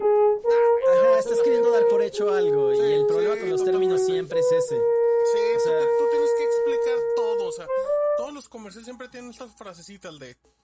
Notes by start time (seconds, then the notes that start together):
0.00 G#4
0.44 A#4
0.81 C5
1.25 A#4
2.13 G#4
3.39 F#4
4.30 B4
4.68 A#4
7.66 C5
7.84 D5